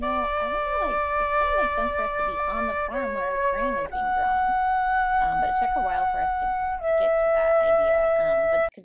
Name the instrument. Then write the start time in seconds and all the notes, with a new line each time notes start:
flute
0.00 D5
2.91 C#5
3.90 F#5
6.79 E5